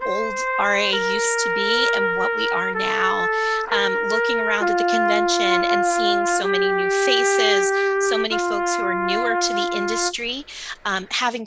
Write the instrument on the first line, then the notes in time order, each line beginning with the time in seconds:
trumpet
0.00 C5
0.92 A#4
2.74 A4
3.70 A#4
4.61 F4
6.43 G4
8.30 F4